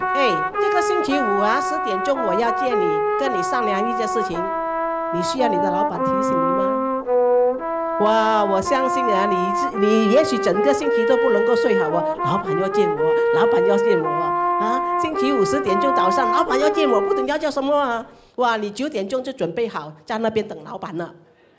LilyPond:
\new Staff \with { instrumentName = "trombone" } { \time 4/4 \tempo 4 = 111 fis'4 gis'4 fis'2 | e'8 fis'8 gis'4 fis'2 | e'2 d'4 c'4~ | c'4 b4 e'2 |
f'2 g'4. gis'8 | ais'2 dis'8 f'8 g'8 gis'8 | ais'2 f'2 | g'4 f'4. g'16 gis'16 g'4 | }